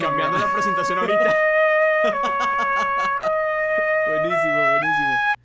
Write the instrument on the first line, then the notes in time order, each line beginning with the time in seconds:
trumpet
0.00 C#5
1.06 D#5
2.12 C#5
3.22 D#5
4.29 E5
4.82 G#5